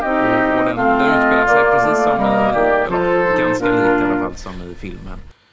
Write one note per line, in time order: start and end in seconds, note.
0.00 0.74 C4
0.00 0.74 D#4
0.00 0.71 G4
0.00 0.73 D#5
0.74 1.47 A3
0.74 1.44 C4
0.74 2.19 F4
0.74 1.09 F5
1.09 1.45 D#5
1.44 2.87 A#3
1.44 1.80 A#3
1.44 2.17 D5
1.80 2.16 A3
2.16 2.52 G3
2.16 2.53 A#4
2.16 2.52 D#5
2.52 2.87 D#3
2.52 2.89 G4
2.52 2.87 D5
2.87 3.57 F3
2.87 3.24 F4
2.87 3.59 A4
2.87 3.60 C5
3.28 3.58 D#4
3.57 4.29 A#2
3.57 4.30 D4
3.57 4.31 F4
3.57 4.31 A#4